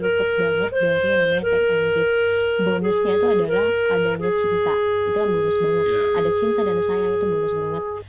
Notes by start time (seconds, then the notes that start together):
0.00 A#4
0.71 C5
1.42 A#4
2.81 G#4
3.47 A#4
4.19 G#4